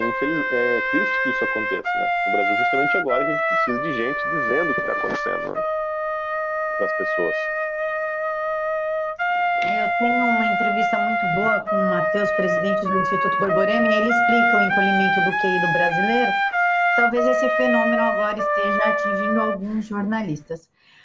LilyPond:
\new Staff \with { instrumentName = "trumpet" } { \time 4/4 \tempo 4 = 98 c''2. f''4~ | f''4 e''4 d''2~ | d''4 dis''2.~ | dis''2. f''4~ |
f''2. dis''4~ | dis''4 cis''4 dis''4 f''4 | g''4 gis''4 g''4 f''4 | dis''2 d''2 | }